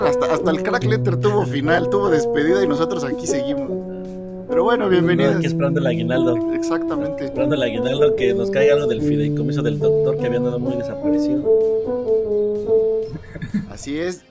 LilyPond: \new Staff \with { instrumentName = "tuba" } { \time 4/4 \tempo 4 = 147 b4 fis4 b,2 | b4 ais4 b2 | cis'4 fis2 b4 | e2. e'4~ |
e'4 cis'4 d'8 cis'8 b8 a8 | g4 a4 d2 | a4 b4 cis'4 d'4 | a4 b8 a8 gis4 a4 | }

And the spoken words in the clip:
Hasta, hasta el crack letter tuvo final, tuvo despedida y nosotros aquí seguimos. Pero bueno, bienvenidos. Aquí esperando el aguinaldo. Exactamente. Esperando el aguinaldo que nos caiga algo del fideicomiso del doctor que había andado muy desaparecido. Así es.